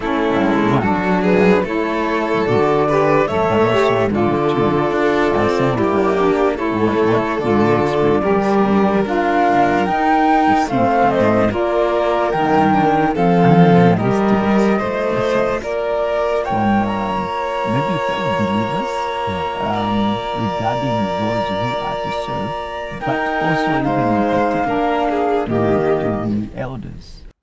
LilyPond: <<
  \new Staff \with { instrumentName = "flute" } { \time 4/4 \tempo 4 = 73 a'4. b'8 cis''4 d''4 | e''4 d''2. | cis''4 d''2 f''4 | g''4 f''8 dis''8 d''4 g''4 |
f''4 dis''2 d''4 | g''8 ais''2.~ ais''8~ | ais''1 | g''4 f''2 dis''4 | }
  \new Staff \with { instrumentName = "violin" } { \time 4/4 e'4 fis'8 gis'8 a'4. b'8 | cis''4 a'2 g'4 | a'2 ais'2~ | ais'4 c''4 ais'2 |
a'4 ais'4 c''4 ais'4 | cis''1 | d''1 | ais'4 c''4 ais'8 gis'8 g'4 | }
  \new Staff \with { instrumentName = "saxophone" } { \time 4/4 cis'4 d'4 e'4 fis'8 g'8 | a'8 g'8 f'2 e'8 d'8 | e'4 f'4 g'4 f'4 | dis'4 c'4 f'4 dis'8 d'8 |
c'4 g'4 f'2~ | f'1~ | f'1 | dis'2 d'4 ais4 | }
  \new Staff \with { instrumentName = "cello" } { \time 4/4 a8 gis8 fis4 a4 d4 | a4 d4 d'8 c'8 ais4 | a4 d4 g4 d'4 | dis'4 a4 ais4 dis4 |
f4 g4 a4 ais4~ | ais1~ | ais1 | dis'4 gis4 ais4 dis4 | }
>>